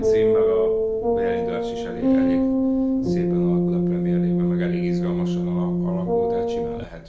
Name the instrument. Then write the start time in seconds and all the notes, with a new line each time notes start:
tuba
0.00 A3
1.02 A#3
2.01 C4
3.05 F3
6.06 A#3